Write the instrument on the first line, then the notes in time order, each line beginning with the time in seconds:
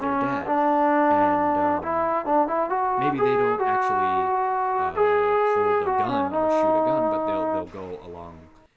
trombone
0.00 C#4
0.46 D4
1.82 E4
2.25 D4
2.47 E4
2.69 F#4
3.18 G#4
3.59 F#4
4.96 G#4
5.85 F#4
6.08 C#4
6.31 D#4